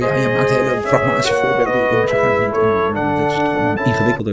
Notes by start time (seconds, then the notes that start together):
0.00 G#3 G#4 C5 D#5
0.84 C#4 C#5 E5
1.02 B3
1.23 A#3 F#4 F#5
1.65 B3 B4 D#5
1.90 A3
2.07 G#3 E4 E5
2.50 A3 A4 C#5
2.93 D3 D4 F#5
3.33 D4
3.76 C#4 E4 A5